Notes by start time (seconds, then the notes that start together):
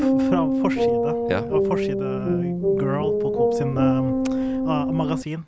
0.00 C4
0.76 A#3
1.49 G3
2.24 F3
2.61 G3
3.00 G#3
3.35 A#3
3.75 C4